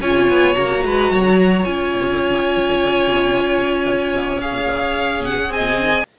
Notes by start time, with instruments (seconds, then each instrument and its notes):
0.00 cello C#4, viola F4, violin C#5 G#5
0.28 cello B3
0.53 cello A#3, viola F#4, violin A#5
0.84 cello G#3, violin B4
1.10 cello F#3, violin C#5
1.64 cello C#4, viola F4, violin G#5
4.40 viola G#4, violin F5
5.24 violin F#5
5.49 cello C4, violin D#5 G#5